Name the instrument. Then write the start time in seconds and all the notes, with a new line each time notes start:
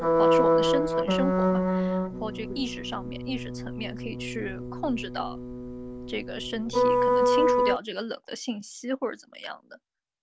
bassoon
0.00 E3
1.06 F#3
2.07 B2
6.72 B3